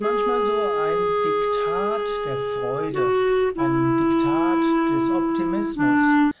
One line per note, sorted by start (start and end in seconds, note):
0.01 2.93 G#4
2.93 3.51 F#4
3.55 5.75 E4
5.75 6.31 D4